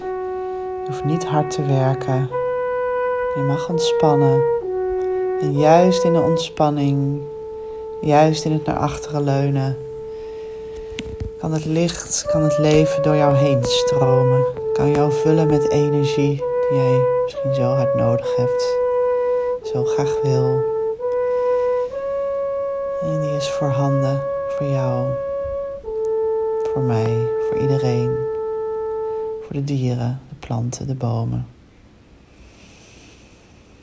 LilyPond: \new Staff \with { instrumentName = "horn" } { \time 4/4 \tempo 4 = 65 fis'2~ fis'8 b'4. | ais'4 fis'4 b'4 a'4~ | a'1~ | a'4~ a'16 d''8 cis''4 b'4 a'16~ |
a'4.~ a'16 b'4 cis''4 b'16~ | b'4~ b'16 a'4. b'4 cis''16~ | cis''1 | a'1 | }